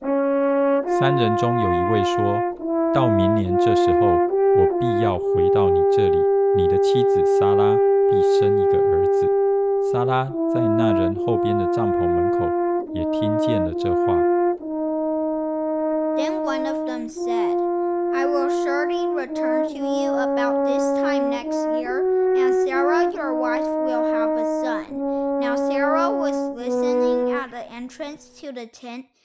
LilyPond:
\new Staff \with { instrumentName = "horn" } { \time 4/4 \tempo 4 = 70 cis'4 f'2 e'4 | f'4 g'8 f'8 g'2~ | g'1 | e'4 f'2 dis'4 |
f'4 dis'2. | f'2~ f'8 dis'8 cis'4~ | cis'4 dis'8 fis'4 f'8 dis'4~ | dis'4 cis'2 b4 | }